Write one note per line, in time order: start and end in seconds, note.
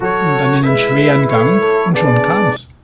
0.00 0.63 F#3
0.00 0.63 F#4
0.00 0.63 A4
0.00 0.62 C#5
0.62 1.28 G#3
0.62 1.93 E4
0.62 1.59 B4
0.62 1.27 E5
1.28 1.91 A3
1.28 1.92 C#5
1.59 1.91 A4
1.91 2.55 B3
1.91 2.56 D4
1.91 2.55 G#4
1.91 2.56 D5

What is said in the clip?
und dann in einen schweren Gang und schon kam's,